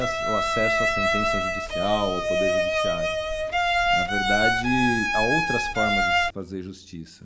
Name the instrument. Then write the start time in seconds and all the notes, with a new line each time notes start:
violin
0.00 E5
1.69 D#5
3.52 F5
4.07 F#5
4.63 G#5
5.74 F5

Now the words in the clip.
é o acesso à sentença judicial, ao poder judiciário. Na verdade, há outras formas de se fazer justiça.